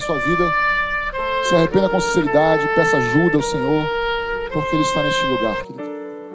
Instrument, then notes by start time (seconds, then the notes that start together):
oboe
0.00 D5
1.12 C5
1.72 A#4
2.25 A4
3.39 A#4
4.50 C5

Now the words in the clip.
sua vida. Se arrependa com sinceridade, peça ajuda ao Senhor, porque Ele está neste lugar, querido.